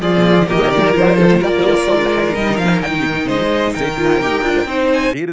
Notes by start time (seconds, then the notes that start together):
0.00 F3 F4 G#4 D5
0.46 D#3 G4 A#4 D#5
0.70 D5
0.94 F3 F4 C5
1.16 A4
1.38 A#3 A#4 D5
1.89 G#3
2.34 G3 D#4 D#5
2.57 F3 F5
2.80 D#3 G5
3.26 G#3 C5 D#5
3.73 D#3 A#4 G5
3.97 F4
4.21 D#4 G4
4.42 D4 F4
4.65 C4 D#4 C5
4.93 G#5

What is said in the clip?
إن دلوقتي الفنانين دلوقتي, لو هتاخد- توصل لحاجة جديد لحل جديد إزاي تتعامل مع ده. غير